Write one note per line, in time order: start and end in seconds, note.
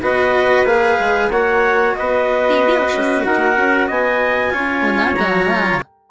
0.00 0.64 B3
0.00 0.66 F#4
0.00 1.31 B4
0.00 0.66 D#5
0.64 0.97 A#3
0.64 1.31 G#4
0.64 1.30 F5
0.99 1.29 G#3
1.29 1.93 A#3
1.29 4.50 F#4
1.29 1.95 C#5
1.29 1.95 F#5
1.95 2.92 B3
1.95 3.26 B4
1.95 3.23 D#5
2.92 3.24 C#4
3.23 3.57 D#4
3.23 3.87 A#4
3.23 3.87 F#5
3.57 3.89 C#4
3.87 4.53 B3
3.87 4.52 D#5
3.87 5.15 G#5
4.50 5.17 C#4
4.50 5.15 F4
4.50 5.82 C#5
5.15 5.82 F#3
5.15 5.49 F#4
5.15 5.79 A#5
5.49 5.81 F4